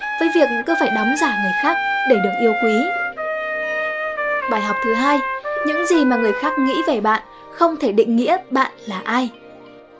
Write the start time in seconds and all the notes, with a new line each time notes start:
0.00 G#5
0.67 G5
1.16 G#5
1.65 G5
2.12 F5
3.16 D#5
4.16 D5
4.41 C5
5.43 D5
5.92 B4
6.42 C5